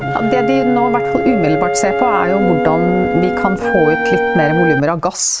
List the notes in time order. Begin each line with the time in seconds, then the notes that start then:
0.00 C#3 C#4 G#4 F5
1.23 C#4
2.39 B3
3.58 A#3 G5
3.65 A#4